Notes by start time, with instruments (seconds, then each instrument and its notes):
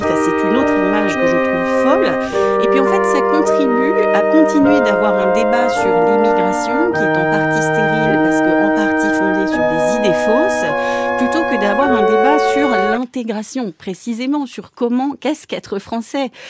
0.00 tuba D#4, trombone G4, horn A#4, trumpet D#5
0.58 tuba D4
1.13 tuba C4, horn C5
2.31 tuba G3, horn A#4, trumpet D5
2.85 trombone F4
3.44 trombone D#4, trumpet D#5
4.61 tuba G#3, horn C5, trumpet F5
5.74 tuba A#3, trombone D4, horn A#4
6.91 tuba D#3, trombone D#4, trumpet G5
8.10 tuba D#4
9.50 tuba B3, horn D#5, trumpet G#5
10.66 trombone F4, horn C#5
11.81 tuba A3, trombone F#4, trumpet F#5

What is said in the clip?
Enfin, c'est une autre image que je trouve folle. Et puis en fait, ça contribue à continuer d'avoir un débat sur l'immigration qui est en partie stérile parce que en partie fondée sur des idées fausses, plutôt que d'avoir un débat sur l'intégration, précisément sur comment, qu'est-ce qu'être français,